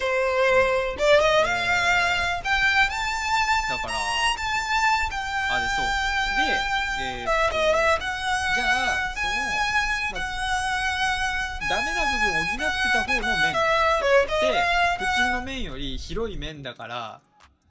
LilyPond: \new Staff \with { instrumentName = "violin" } { \time 4/4 \tempo 4 = 124 c''2 d''8 dis''8 f''4~ | f''4 g''4 a''2 | ais''4 a''4. g''4.~ | g''2. e''8 dis''8 |
e''8 fis''2~ fis''8 gis''4~ | gis''4 fis''2. | gis''2 fis''4 gis''16 fis''8. | e''4 cis''8 dis''8 f''4 fis''4 | }